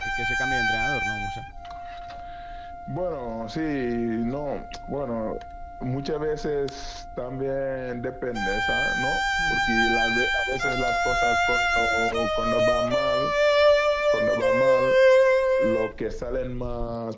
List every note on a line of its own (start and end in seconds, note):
0.00 1.51 G5
1.51 8.34 F5
8.34 10.59 G5
10.59 12.11 F5
12.13 12.89 D#5
12.90 14.40 D5
14.40 15.92 C5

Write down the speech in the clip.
que, se cambie de entrenador, ¿no, Musa? Bueno, sí, no, bueno, muchas veces también depende, ¿sabes? ¿no? Porque a veces las cosas cuando, cuando van mal, cuando va mal, lo que salen más